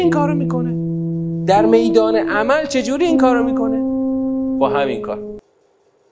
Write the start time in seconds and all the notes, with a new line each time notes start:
0.00 E3
1.56 E4
2.30 C#4
3.08 C4
4.62 G#3